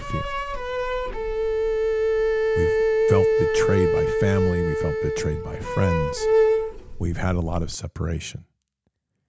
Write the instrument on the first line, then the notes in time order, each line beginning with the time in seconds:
viola
0.00 C#5
0.55 B4
1.13 A4
5.63 B4
6.16 A4